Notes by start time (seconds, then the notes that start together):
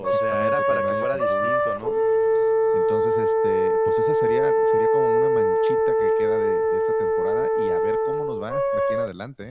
0.03 C#5
1.18 D5
1.83 A4
8.48 C#5